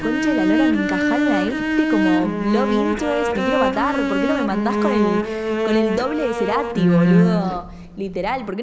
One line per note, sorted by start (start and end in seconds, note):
0.00 0.74 D#4
0.74 1.49 D4
1.50 2.22 D#4
2.22 2.97 G#3
2.98 3.35 A#3
3.36 3.73 C4
3.74 4.49 C#4
4.50 5.24 G#3
5.24 5.99 A3
6.01 6.74 A#3
6.74 7.49 F3